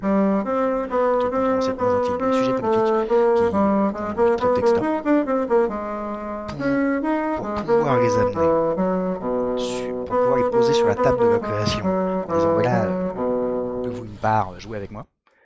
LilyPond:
\new Staff \with { instrumentName = "bassoon" } { \time 4/4 \tempo 4 = 137 g4 c'4 b4 c'4 | b4 c'4 a4 ais4 | g4 gis8 ais8 b8 ais8 dis'8 d'8 | c'8 ais8 gis2 cis'4 |
dis'4 gis8 ais8 b4 e4 | fis4 b,2 b4 | ais4 b8 ais8 gis4 fis4 | e4 fis4 b,2 | }